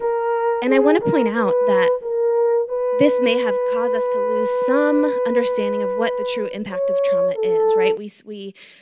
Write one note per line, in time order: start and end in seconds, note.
0.00 0.66 A#4
0.67 1.00 G#4
1.01 1.34 A#4
1.34 2.01 B4
2.02 2.68 A#4
2.68 6.68 B4
6.69 7.35 C#5
7.35 7.97 A4